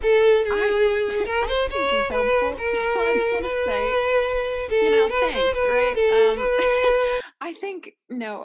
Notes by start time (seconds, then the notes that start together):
0.02 A4
0.44 G#4
1.25 A#4
1.47 C5
1.70 C#5
2.10 B4
2.57 A#4
3.41 B4
4.70 A4
5.09 B4
5.33 C5
5.54 B4
5.94 A4
6.36 B4